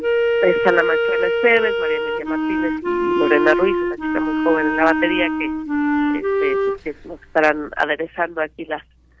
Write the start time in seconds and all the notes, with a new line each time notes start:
0.00 A#4
2.22 D#4
2.82 F4
3.97 D#4
5.65 D4
6.20 G4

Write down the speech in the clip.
está la maestra Ana Esteves, María Emilia Martínez y Lorena Ruiz, una chica muy joven en la batería que este pues que nos estarán aderezando aquí las